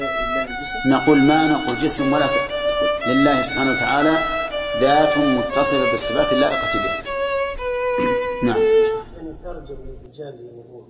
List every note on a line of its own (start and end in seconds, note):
0.00 0.47 E5
0.47 1.98 F#5
1.98 2.48 C#5
2.49 2.99 D5
3.00 3.47 E5
3.47 3.98 F#5
3.99 4.50 E5
4.50 5.49 D5
5.49 6.00 C#5
6.01 6.50 D5
6.50 7.00 E5
7.05 7.55 C#5
7.58 8.52 B4
8.52 9.02 A4